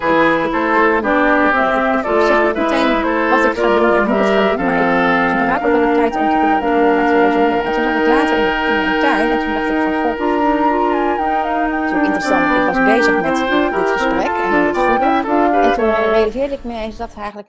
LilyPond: <<
  \new Staff \with { instrumentName = "flute" } { \time 4/4 \tempo 4 = 118 b'4 c''4 d''4 e''4 | d''4 e''4 c''4 d''4 | e''4 f''2. | g''4 f''2 g''4~ |
g''1 | ais''4. gis''8 g''8 f''8 g''4~ | g''1 | a''4 g''4 f''4 e''4 | }
  \new Staff \with { instrumentName = "oboe" } { \time 4/4 gis'4 a'4 g'2 | a'4 b'4 a'4 ais'8 f'8 | ais'4 a'2 ais'4~ | ais'1~ |
ais'1~ | ais'1 | d''4 g'4 c''4 ais'4 | a'4 d''8 e''8 a'8 b'8 cis''4 | }
  \new Staff \with { instrumentName = "clarinet" } { \time 4/4 e'2 d'4 c'4 | f'4 e'2 f'4 | g'4 c'2 d'4 | dis'4 d'2 dis'4~ |
dis'1 | f'8 dis'8 f'4 dis'2 | d'4 c'8 d'8 e'8 f'8 g'8 e'8 | f'4. e'8 f'8 g'8 a'4 | }
  \new Staff \with { instrumentName = "bassoon" } { \time 4/4 e4 a4 b4 c'4 | a4 gis4 a4 ais4 | g4 f2 ais4 | dis'4 ais2 dis4~ |
dis2. dis'4 | d'2 dis'4. d'8 | c'8 b8 c'8 ais8 c'8 d'8 e'8 c'8 | f'8 d'8 b8 cis'8 d'4 a4 | }
>>